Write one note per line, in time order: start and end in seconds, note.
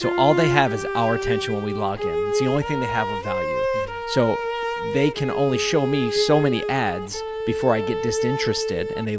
0.00 0.65 F4
0.65 1.94 G4
1.97 2.60 G#4
2.60 3.23 A#4
3.23 3.87 C5
3.87 5.14 A#4
5.14 7.08 G#4
7.12 9.05 A4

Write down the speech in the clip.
So all they have is our attention when we log in. It's the only thing they have of value. Mm-hmm. So they can only show me so many ads before I get disinterested and they